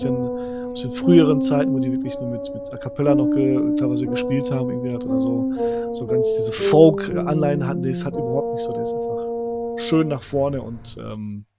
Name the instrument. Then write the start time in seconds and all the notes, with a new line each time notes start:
tuba
0.00 B3
1.01 C4
2.02 C#4
3.03 D4
4.07 B3
5.07 C4
5.56 A#3
6.06 A3
6.58 G3
7.10 F3
8.13 A#3